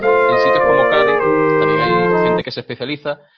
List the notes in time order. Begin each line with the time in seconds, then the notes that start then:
0.00 A3 F4 C5 F5
0.31 D#5
0.59 A#3 D5
0.92 G4 A#4
1.06 G#4
1.19 D#3 G4 C5
1.79 F3 F4 A4
2.11 D#4